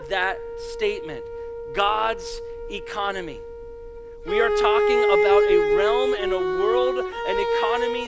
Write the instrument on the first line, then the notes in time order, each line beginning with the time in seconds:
violin
0.00 A#4
4.27 G#4
6.18 F#4
7.11 A#4